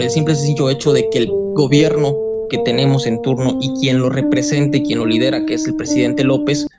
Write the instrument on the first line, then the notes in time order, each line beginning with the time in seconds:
tuba
0.00 A#3
0.84 A3
1.26 G3
1.69 A3
2.53 A#3
3.36 C4
4.19 D4
4.99 D#4
5.86 D4